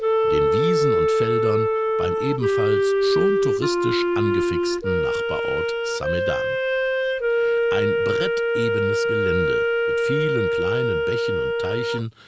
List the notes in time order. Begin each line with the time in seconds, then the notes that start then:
0.00 A4
2.39 G4
3.60 F4
4.81 A#4
6.01 C5
7.20 A#4